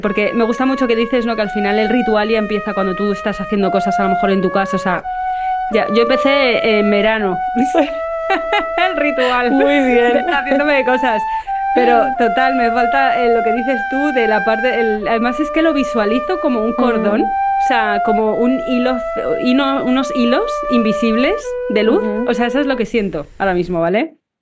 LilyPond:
\new Staff \with { instrumentName = "flute" } { \time 4/4 \tempo 4 = 84 cis''2 fis''4 dis''4~ | dis''4 f''4 cis''4 fis''4 | d''4 e''4 fis''4 e''4~ | e''4 fis''2 a''4 |
g''4 f''2 g''4~ | g''4 d''2. | g''4 f''8 e''2~ e''8 | d''2 b'2 | }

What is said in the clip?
Porque me gusta mucho que dices ¿no? que al final el ritual ya empieza cuando tú estás haciendo cosas a lo mejor en tu casa. O sea, ya, yo empecé en verano. el ritual. Muy bien. Haciéndome de cosas. Pero total, me falta eh, lo que dices tú de la parte. El, además, es que lo visualizo como un cordón. Mm. O sea, como un hilo, unos hilos invisibles de luz. Uh -huh. O sea, eso es lo que siento ahora mismo, ¿vale?